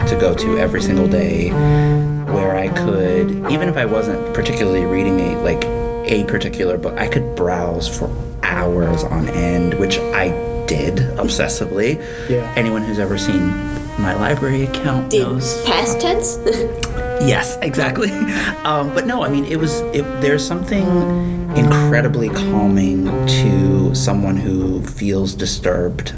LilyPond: \new Staff \with { instrumentName = "double bass" } { \time 4/4 \tempo 4 = 78 ais8 a8 g4 d4 dis8 f8 | g8 dis8 ais2.~ | ais2. f8 dis8 | ais1 |
dis'4 d'4 dis'4 c'4 | ais2 b4 c'8 d'8 | dis'8 c'8 gis8 ais8 c'4 f4 | d4 g4 c2 | }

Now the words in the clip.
to go to every single day where I could, even if I wasn't particularly reading a like a particular book, I could browse for hours on end, which I did obsessively. Yeah. Anyone who's ever seen my library account Did knows. past tense? Yes, exactly. Um, but no, I mean, it was. It, there's something incredibly calming to someone who feels disturbed